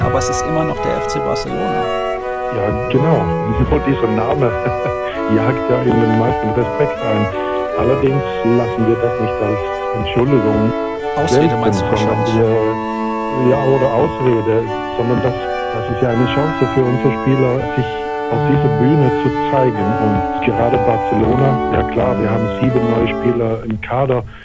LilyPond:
<<
  \new Staff \with { instrumentName = "flute" } { \time 4/4 \tempo 4 = 82 dis''4 e''4 fis''8 e''8 dis''4 | cis''2 d''4 e''4 | fis''4 e''4 d''4 cis''4 | d''2 e''4 fis''4 |
gis''4 a''2.~ | a''4 g''2. | fis''2~ fis''16 a''8. fis''4 | g''4 fis''4 e''2 | }
  \new Staff \with { instrumentName = "violin" } { \time 4/4 b'2 cis''4 b'4~ | b'4 ais'4 b'4 a'4~ | a'4 b'8 cis''8 fis'8 gis'8 ais'4 | b'2 a'2 |
b'4 cis''2. | d''2 e''4 cis''4 | a'1 | b'4 fis'4 b'4 a'8 g'8 | }
  \new Staff \with { instrumentName = "saxophone" } { \time 4/4 fis'4 gis'4 fis'2 | gis'4 fis'2 e'4 | d'4. cis'8 d'8 e'8 fis'4~ | fis'4 g'4 e'4 d'4~ |
d'4 e'2. | fis'2 e'2 | d'1~ | d'2. cis'4 | }
  \new Staff \with { instrumentName = "double bass" } { \time 4/4 b4 gis4 ais4 b4 | e4 fis4 b4 cis'4 | d'4 gis8 ais8 b4 fis4 | b2 cis'4 d'4 |
b4 a2. | d'8 cis'8 b4 cis'4 a4 | d'4 d4 d'4 cis'4 | b4 a4 g4 a4 | }
>>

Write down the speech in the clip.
aber es ist immer noch der FC Barcelona. Ja, genau. Nur dieser Name jagt ja in den meisten Respekt ein. Allerdings lassen wir das nicht als Entschuldigung. Ausrede gelten, meinst du wahrscheinlich? Wir, ja, oder Ausrede, sondern das, das ist ja eine Chance für unsere Spieler, sich auf dieser Bühne zu zeigen. Und gerade Barcelona, ja klar, wir haben sieben neue Spieler im Kader,